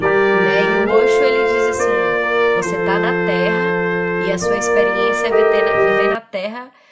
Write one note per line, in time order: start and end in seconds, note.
0.00 0.88 G3
0.00 0.89 G4
0.00 0.88 A#4
0.00 0.86 D5
0.86 1.76 A3
0.86 5.30 F4
0.86 2.21 C5
0.86 1.74 F5
1.77 2.64 A#3
1.77 2.62 D5
2.22 2.64 A#4
2.62 4.40 F3
2.62 4.41 A4
2.62 4.38 C5
4.40 5.28 A#3
4.40 6.15 A#4
4.40 5.28 D5
5.28 5.72 A3
5.28 6.15 G4
5.28 6.15 D#5
5.75 6.15 G3